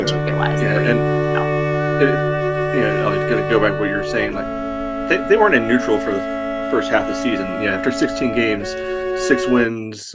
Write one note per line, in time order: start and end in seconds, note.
0.00 4.30 D3
0.00 4.29 F#4
0.00 9.65 A4
0.00 4.30 D5
4.30 9.65 A3
4.30 8.59 C#4
4.30 8.59 E5
8.59 9.65 F#4
8.59 9.65 C#5